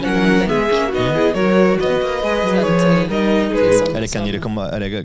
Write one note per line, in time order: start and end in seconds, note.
0.00 0.48 F#3
0.00 0.43 C#4
0.00 0.49 A#4
0.00 0.47 F#5
0.46 0.70 G#3
0.46 0.67 B3
0.46 0.88 G#4
0.46 0.91 E5
0.70 0.92 A#3
0.70 0.91 C#4
0.88 1.34 B3
0.88 1.14 D#4
0.88 1.10 F#4
0.88 1.34 D#5
1.14 1.34 E4
1.14 1.34 G#4
1.34 1.77 F#3
1.34 2.21 F#4
1.34 1.78 A#4
1.34 1.77 C#5
1.79 2.01 B3
1.79 3.08 B4
1.79 2.62 D#5
2.01 2.22 A#3
2.22 2.42 G#3
2.22 3.09 G#4
2.42 2.64 F#3
2.62 3.07 F3
2.62 3.06 C#5
3.07 3.51 G3
3.07 3.96 D#4
3.07 3.49 A#4
3.07 3.54 D#5
3.49 3.95 G#3
3.49 3.93 G#4
3.49 3.97 B4